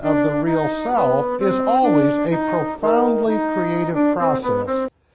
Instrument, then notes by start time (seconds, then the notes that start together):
bassoon
0.03 D4
0.45 D#4
0.94 B3
1.39 C4
1.82 D4
2.30 D#4
2.81 D#3
3.26 D#4
3.93 D4
4.18 C4
4.41 B3
4.66 C4